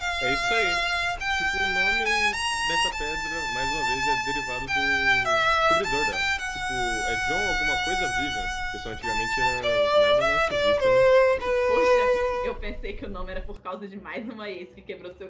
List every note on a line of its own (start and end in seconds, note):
0.00 1.17 F5
1.20 2.05 G5
2.05 2.33 G#5
2.33 2.91 A#5
2.92 4.67 A5
4.67 5.25 G5
5.25 5.83 E5
5.84 6.12 A5
6.12 6.38 G5
6.38 9.00 F#5
9.02 9.61 A5
9.62 10.20 D5
10.20 10.49 E5
10.50 10.79 D5
10.80 11.38 C5
11.40 12.56 B4